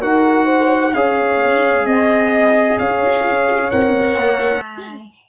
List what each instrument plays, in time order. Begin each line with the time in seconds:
0.00 tuba D#4, trombone F#4, horn A#4, trumpet F#5
0.45 horn C5
0.93 tuba C#4, trombone G#4, horn C#5, trumpet F5
1.85 tuba C4, trumpet D#5, horn D#5
2.78 tuba C#4, horn C#5, trumpet F5
3.70 tuba C4, trombone A#4, trumpet F#5
4.15 tuba A#3